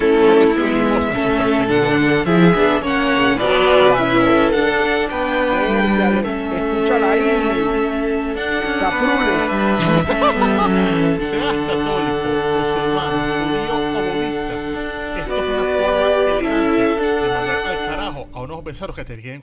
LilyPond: <<
  \new Staff \with { instrumentName = "violin" } { \time 4/4 \tempo 4 = 106 a'4 e''2 fis''4 | e''4 fis''4 d''4 e''4 | fis''4 g''2 e''4~ | e''2~ e''8. fis''4~ fis''16~ |
fis''8. e''2. fis''16~ | fis''1~ | fis''2. d''4~ | d''4 e''4 fis''2 | }
  \new Staff \with { instrumentName = "violin" } { \time 4/4 e'2 a'2 | gis'4 cis''4 b'4. a'8~ | a'4 b'2 a'4~ | a'2.~ a'8. b'16~ |
b'4.~ b'16 a'2~ a'16~ | a'1~ | a'2. b'4~ | b'4 a'2. | }
  \new Staff \with { instrumentName = "viola" } { \time 4/4 cis'4 b4 cis'4 d'4 | e'8 d'8 cis'4 fis'4 e'4 | d'2. cis'4~ | cis'2~ cis'8. d'4~ d'16~ |
d'4.~ d'16 cis'8 b8 cis'4 d'16~ | d'1~ | d'2. fis'4 | g'4 e'4 d'2 | }
  \new Staff \with { instrumentName = "cello" } { \time 4/4 a4 gis4 a4 d4 | f8 b8 ais4 b4 cis'4 | d'4 b4 g4 a4~ | a2~ a8. d'8 cis'8 b16~ |
b16 a8 g8 e8 a8 g8 fis8 e8 d16~ | d1~ | d2 d'4 b4~ | b4 cis'4 d'2 | }
>>